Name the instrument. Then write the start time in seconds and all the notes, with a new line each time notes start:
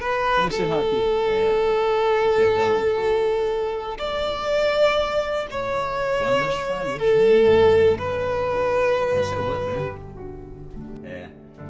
violin
0.00 B4
0.50 A4
3.98 D5
5.50 C#5
6.98 A4
7.98 B4